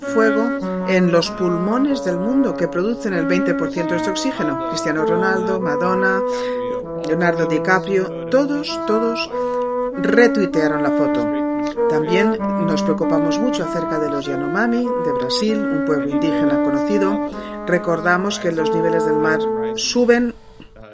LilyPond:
\new Staff \with { instrumentName = "bassoon" } { \time 4/4 \tempo 4 = 97 cis'4 fis4 gis4 cis4~ | cis4 cis'4 dis'4 e'4 | a4 b2 e4~ | e2 e'4 b4 |
cis'4 d'2 ais8 a8 | g4 d'4 e'4 f'4 | b4 cis'4 d'2 | gis2 a2 | }